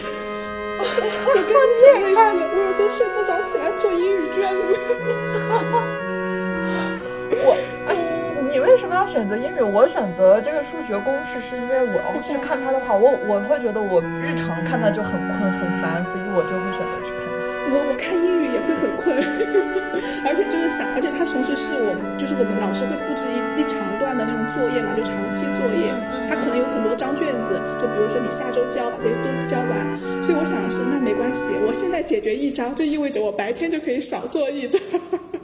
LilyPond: <<
  \new Staff \with { instrumentName = "clarinet" } { \time 4/4 \tempo 4 = 60 dis''2 e''4 fis''8 e''8 | dis''4 cis''2 b'4~ | b'4 fis''2.~ | fis''2 gis''4 fis''4~ |
fis''4 d''4 e''4 fis''4 | g''4 fis''4 e''2 | fis''4 e''2 d''4~ | d''4 cis''8 b'8 ais'4 b'4 | }
  \new Staff \with { instrumentName = "trumpet" } { \time 4/4 c''2 cis''2 | b'2 ais'4 fis'4~ | fis'4 b'2.~ | b'2. ais'4 |
cis''4 b'4 a'2 | b'4 fis'4 b'4 a'4~ | a'4 b'4 a'8 e'8 fis'4~ | fis'4 g'4 fis'2 | }
  \new Staff \with { instrumentName = "clarinet" } { \time 4/4 gis'2. fis'4~ | fis'4 gis'4 fis'8 e'8 dis'4~ | dis'1~ | dis'2 e'8 dis'8 cis'4 |
fis'2 e'4 d'4~ | d'2. cis'4 | d'2 cis'4 a4~ | a4 e'8 d'8 cis'8. e'16 d'4 | }
  \new Staff \with { instrumentName = "cello" } { \time 4/4 gis2 cis'8 b8 ais4 | b4 e4 fis4 b,4~ | b,2 b2~ | b2 e4 fis4 |
ais4 b4 cis'4 d'4 | b4 a4 g4 a4 | d4 g4 a4 d4~ | d4 e4 fis4 b,4 | }
>>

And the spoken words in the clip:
我跟你类似，我有时候睡不着，起来做英语卷子。我，哎，你为什么要选择英语？我选择这个数学公式是因为我要去看它的话，我我会觉得我日常看它就很困很烦，所以我就会选择去看它。我我看英语也会很困，而且就是想，而且它同时是我就是我们老师会布置一一长段的那种作业嘛，就长期作业，它可能有很多张卷子，就比如说你下周交，把这些都交完。所以我想的是，那没关系，我现在解决一张，这意味着我白天就可以少做一张。